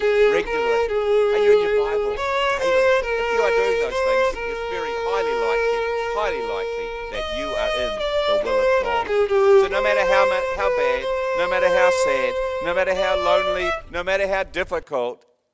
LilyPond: \new Staff \with { instrumentName = "violin" } { \time 4/4 \tempo 4 = 139 gis'4 ais'4 gis'2~ | gis'4 cis''4 c''4 ais'4~ | ais'4 c''4 ais'2~ | ais'1~ |
ais'8 dis''2 d''4 c''8~ | c''8 ais'8 gis'8 g'4 c''4.~ | c''8 b'4 c''2~ c''8~ | c''2 d''4. e''8 | }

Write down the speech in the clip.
regularly? Are you in your Bible daily? If you are doing those things, it's very highly likely, highly likely that you are in the will of God. So no matter how, how bad, no matter how sad, no matter how lonely, no matter how difficult,